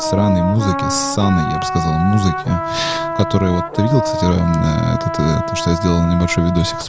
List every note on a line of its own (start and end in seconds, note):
0.00 0.57 D#4
0.57 1.19 C#4
1.21 2.46 F#4
2.47 3.72 E4
3.72 4.35 D#4
4.35 6.85 E4